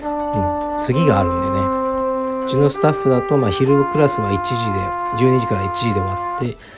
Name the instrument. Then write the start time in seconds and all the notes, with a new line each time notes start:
trombone
0.00 D4
0.90 C4
2.73 G4
3.67 F4